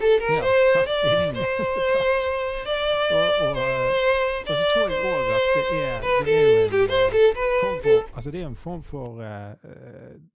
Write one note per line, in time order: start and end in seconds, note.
0.00 0.19 A4
0.19 0.41 A#4
0.41 0.86 C5
0.86 1.31 D5
1.34 2.65 C5
2.65 3.54 D5
3.54 4.43 C5
4.46 4.88 D5
4.88 6.00 C5
6.02 6.24 B4
6.24 6.69 A4
6.71 6.88 G4
6.88 7.11 C5
7.12 7.34 A4
7.35 7.80 B4
7.83 8.06 A4